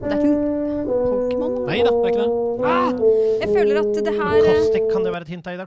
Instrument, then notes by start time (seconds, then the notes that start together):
tuba
0.02 D4
0.86 B3
1.73 A#3
2.58 B3
2.98 A3
3.43 G#3
4.29 A3